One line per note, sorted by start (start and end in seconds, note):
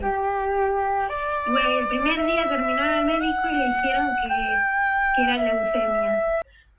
0.01 1.08 G4
1.09 2.16 D5
2.16 3.20 E5
3.20 4.27 F#5
4.28 5.35 G5
5.36 6.42 E5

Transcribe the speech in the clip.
Y, y bueno, y el primer día terminó en el médico y le dijeron que, que era leucemia.